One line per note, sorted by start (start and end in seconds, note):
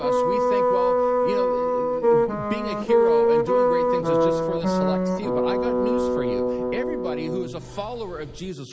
0.00 2.01 B3
2.01 2.27 A#3
2.27 2.85 G#3
2.87 3.45 A#3
3.45 4.01 B3
4.01 4.59 E3
4.62 5.20 F#3
5.21 7.51 B2